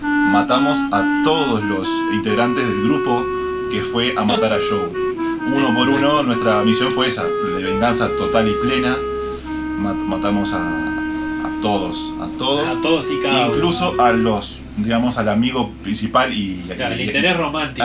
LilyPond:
\new Staff \with { instrumentName = "clarinet" } { \time 4/4 \tempo 4 = 134 d'4 cis'4 d'4 cis'8 dis'8 | e'4 fis'2.~ | fis'4. gis'16 a'16 gis'4 fis'8 e'8 | dis'2 fis'2 |
gis'4 a'8 fis'8 gis'2~ | gis'4 dis'2.~ | dis'1 | e'4 fis'4 gis'8 b8 fis'4 | }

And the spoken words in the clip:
Matamos a todos los integrantes del grupo que fue a matar a Joe. Uno por uno, nuestra misión fue esa, de venganza total y plena. Mat- matamos a, a todos, a todos. a todos y cada uno. Incluso a los, digamos, al amigo principal y, Claro, el interés romántico.